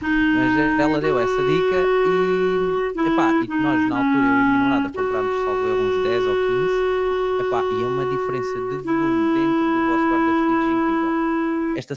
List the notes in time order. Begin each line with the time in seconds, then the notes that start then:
0.01 D#4
1.01 F#4
2.95 E4
3.47 D#4
3.90 C#4
4.94 F#4
8.84 E4